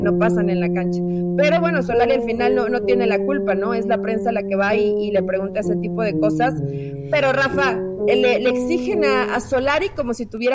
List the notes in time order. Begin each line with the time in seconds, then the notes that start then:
0.00 F3
1.90 A#3
2.37 G#3
2.83 G3
4.68 G#3
5.15 F#3
5.63 F3
6.08 D#3
6.55 C#3
7.51 F#3
7.97 G#3
8.44 B3
8.90 G#3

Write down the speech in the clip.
no pasan en la cancha. Pero bueno, Solari al final no, no tiene la culpa, ¿no? Es la prensa la que va y, y le pregunta ese tipo de cosas. Pero Rafa, le, exigen a, Solari como si tuviera